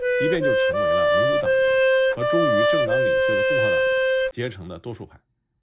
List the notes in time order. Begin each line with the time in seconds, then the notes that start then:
0.00 B4
0.39 C5
0.72 D5
1.43 C5
2.18 D5
2.87 C5